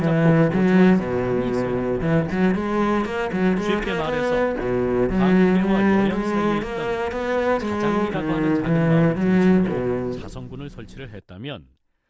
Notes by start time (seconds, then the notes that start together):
0.00 E3
0.53 F#3
0.98 B2
2.01 E3
2.31 F#3
2.54 G#3
3.05 A#3
3.32 F#3
3.57 G#3
3.83 A#3
4.04 B3
4.60 B2
5.09 F#3
5.60 G3
6.11 G#3
6.62 A#3
7.11 B3
7.60 G#3
8.13 D#3
8.65 E3
9.15 F#3
9.67 B2